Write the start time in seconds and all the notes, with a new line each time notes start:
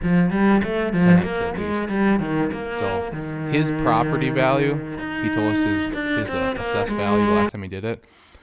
0.03 F3
0.30 G3
0.63 A3
0.93 F3
1.22 A#3
1.57 G#3
1.88 G3
2.19 D#3
2.52 A#3
3.12 D#3
4.98 D#4
5.93 D4
6.28 C4
6.55 A#3
6.88 G#3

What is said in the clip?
10x at least. So his property value, he told us his his uh, assessed value the last time he did it.